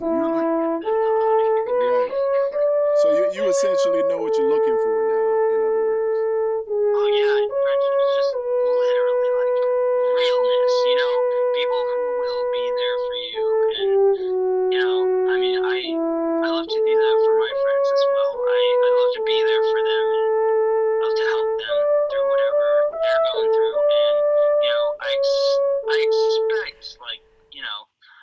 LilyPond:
\new Staff \with { instrumentName = "horn" } { \time 4/4 \tempo 4 = 72 e'4 a'4 b'8 cis''8 d''4 | cis''4 a'2. | gis'4 cis''4 b'2~ | b'1 |
a'8 g'8 fis'2 e'4 | a'4 cis''4 b'4 a'4~ | a'2 d''8 cis''8 d''8 e''8 | a'8 d''4. cis''4 a'4 | }